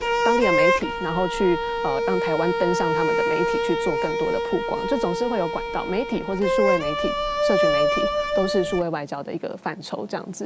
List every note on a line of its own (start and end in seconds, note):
0.01 0.41 A#4
0.41 0.81 C5
0.81 6.41 A#4
6.41 6.80 C5
6.80 8.80 D5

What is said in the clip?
当地的媒体，然后去呃让台湾登上他们的媒体去做更多的曝光，就总是会有管道，媒体或是数位媒体。社群媒体都是数位外交的一个范畴，这样子。